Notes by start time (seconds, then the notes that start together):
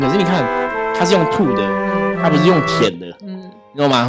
0.00 C4 E4 G4 C5
0.34 B3
0.70 A3 A4
1.08 F4
1.42 G3 G4 B4 D5
2.14 F3 C#5 E5
2.54 E3